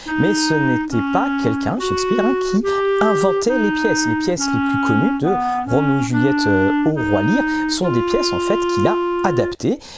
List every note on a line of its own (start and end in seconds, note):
0.05 0.89 D#4
0.89 1.75 C#4
1.77 2.61 F#4
2.61 3.46 G4
3.46 4.33 D#4
4.37 5.22 C#4
5.22 5.65 B3
5.65 6.09 C#4
6.09 6.93 D4
6.93 7.80 D#4
7.81 9.55 F4